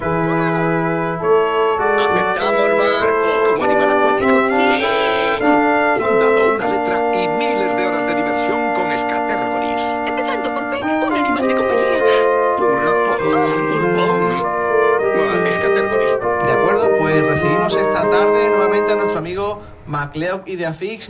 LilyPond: <<
  \new Staff \with { instrumentName = "trumpet" } { \time 4/4 \tempo 4 = 100 b'2 cis''4 d''4 | e''4 c''4 d''4 e''8 f''8 | g''4 f''4 e''4 f''4~ | f''1~ |
f''2 g''8 f''8 dis''4~ | dis''4 d''4 c''2 | d''4 dis''2 d''4 | dis''4. cis''8 c''2 | }
  \new Staff \with { instrumentName = "horn" } { \time 4/4 gis'2 a'2 | b'4 a'4 g'2 | a'2. ais'4~ | ais'1~ |
ais'2. c''4~ | c''4 ais'2 a'4 | ais'4. a'8 ais'8 c''8 ais'4~ | ais'4 gis'8 ais'8 gis'2 | }
  \new Staff \with { instrumentName = "trombone" } { \time 4/4 e'2. fis'4 | e'2 d'4 c'8 d'8 | e'4 d'4 c'4 d'4~ | d'1~ |
d'2 dis'8 f'8 g'4 | f'2 g'4 f'4~ | f'4 g'2 f'4 | dis'8 g'8 f'8 dis'2~ dis'8 | }
  \new Staff \with { instrumentName = "tuba" } { \time 4/4 e2 a4 gis8 fis8 | gis4 a4 b4 c'4 | cis'4 d'4 a4 ais4~ | ais1~ |
ais2 dis'8 d'8 c'8 ais8 | a4 ais4 dis4 f4 | ais8 a8 g8 f8 g8 a8 ais8 gis8 | g8 dis8 f8 g8 gis2 | }
>>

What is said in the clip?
¡Tómalo! ¿Aceptamos barco? ¿Como animal acuático? Sí. Mm, Un dado, una letra y miles de horas de diversión con Scatergories. Empezando por P, un animal de compañía. ¿Pulpo? ¿Pulpo? Vale. Scatergories. De acuerdo, pues recibimos esta tarde nuevamente a nuestro amigo Macleod Ideafix.